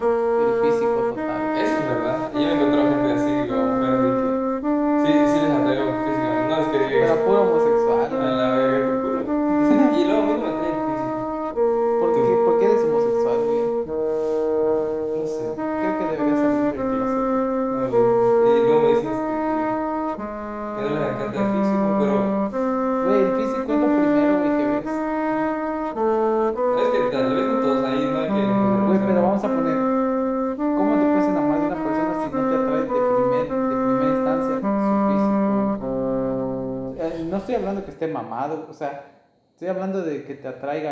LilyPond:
\new Staff \with { instrumentName = "bassoon" } { \time 4/4 \tempo 4 = 52 ais4 dis'4 d'4 c'4 | d'4 dis'4 ais4 c'4 | d'4 dis'4 ais2 | dis4. dis'8 d'8 c'4 ais8~ |
ais8 dis'4 gis4 g4 c'8~ | c'8 d'4 dis'4 a8 b8 c'8~ | c'8 g4 c'4 d'4 dis'8 | c'8 b8 c'4 g4 c4 | }